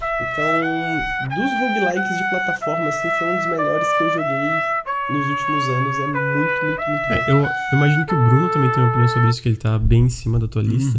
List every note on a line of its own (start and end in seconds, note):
0.00 0.62 E5
0.62 1.26 F#5
1.29 1.94 G5
1.95 2.59 F#5
2.60 3.57 E5
3.57 4.18 D5
4.18 4.82 E5
4.85 6.14 C#5
6.14 6.77 B4
6.77 7.42 E5
7.43 8.07 F#5
8.08 9.37 A4